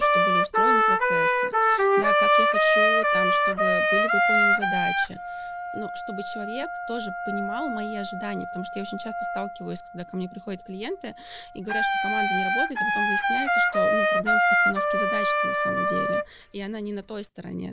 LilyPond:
\new Staff \with { instrumentName = "trumpet" } { \time 4/4 \tempo 4 = 118 d''4 a'4 b'4 a'8 g'8 | d''4 dis''4 d''4 dis''4 | f''4 g''4 f''2~ | f''1~ |
f''1~ | f''2. g''4~ | g''4 gis''4 g''8 f''8 dis''4 | f''4 d''2. | }